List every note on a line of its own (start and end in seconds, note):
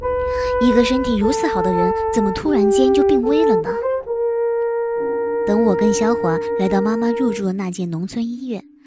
0.01 1.21 B4
1.21 2.42 A4
2.43 3.22 G4
3.22 3.63 A4
3.65 3.81 A#4
3.81 4.02 C5
4.06 7.48 A#4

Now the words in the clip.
一个身体如此好的人，怎么突然间就病危了呢？等我跟肖华来到妈妈入住的那间农村医院，